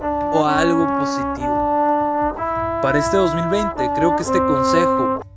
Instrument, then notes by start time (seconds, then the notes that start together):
trombone
0.00 D4
0.45 C#4
1.39 D4
2.37 E4
3.76 D4
4.24 C4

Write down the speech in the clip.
o a algo positivo. Para este 2020 creo que este consejo